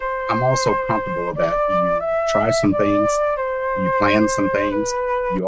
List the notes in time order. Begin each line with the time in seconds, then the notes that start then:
0.00 C5
1.35 D5
1.99 E5
2.71 D5
3.36 C5
4.70 B4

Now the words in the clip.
I'm also comfortable that you try some things, you plan some things, you